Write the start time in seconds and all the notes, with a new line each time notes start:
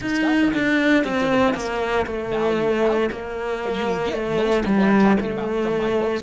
0.00 D#4
0.53 D4
1.03 C4
1.54 A#3
2.06 A3
3.11 A#3
4.12 A3
4.65 G3
5.20 A3